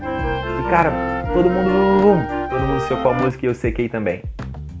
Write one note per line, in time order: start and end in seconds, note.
0.00 0.21 C4
0.00 0.42 E4
0.00 0.63 C5
0.00 0.41 G5
0.21 0.41 A#3
0.41 0.61 A3
0.41 0.83 F4
0.41 0.82 A5
0.62 0.83 G3
0.62 0.83 A#4
0.83 1.27 F3
0.83 1.24 C4
0.83 1.23 A4
0.83 2.07 F5
1.23 1.47 A#3
1.23 1.45 D4
1.23 2.47 A#4
1.46 1.65 C4
1.46 1.65 D#4
1.65 1.86 D4
1.65 1.85 F4
1.88 2.04 A#3
1.88 2.05 D4
2.04 2.24 D#4
2.04 2.26 D#4
2.04 2.89 G5
2.28 2.48 D4
2.28 2.49 F4
2.49 2.67 C4
2.49 2.88 G4
2.49 3.07 D#5
2.67 2.87 A#3
2.88 3.10 A3
2.88 3.08 C4
2.88 3.30 F5
3.07 3.30 B3
3.07 3.29 D4
3.07 3.28 D5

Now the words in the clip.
E, cara, todo mundo, vum, todo mundo secou a música e eu sequei também.